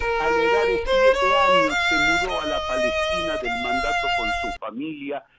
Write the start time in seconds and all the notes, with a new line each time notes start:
0.00 A#4
0.85 C5
1.14 C#5
1.69 F5
2.29 D#5
3.44 F5